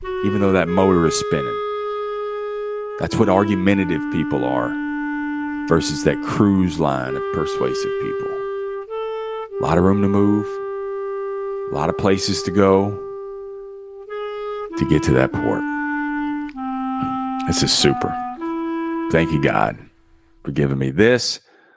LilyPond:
\new Staff \with { instrumentName = "clarinet" } { \time 4/4 \tempo 4 = 98 fis'4 gis'2.~ | gis'4 e'4 d'2~ | d'2.~ d'8 g'8~ | g'2~ g'8 a'4 g'8~ |
g'1~ | g'2. gis'4 | e'4 d'2 c'4~ | c'4 b4 e'2 | }